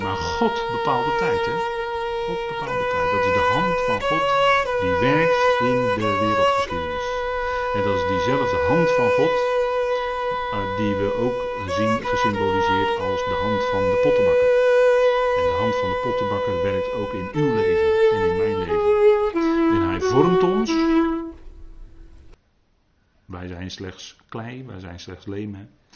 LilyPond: \new Staff \with { instrumentName = "violin" } { \time 4/4 \tempo 4 = 90 ais'1 | b'2 cis''4 b'4~ | b'4 cis''4 b'2~ | b'1~ |
b'4. cis''8 b'8 ais'4 b'8~ | b'1~ | b'2 a'2 | gis'4 e'4 fis'4 e'4 | }